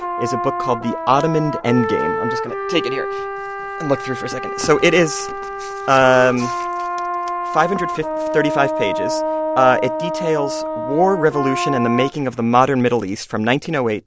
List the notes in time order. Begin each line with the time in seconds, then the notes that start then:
0.00 F4
0.81 E4
1.64 A4
2.47 G4
6.38 F4
8.01 D#4
11.30 F4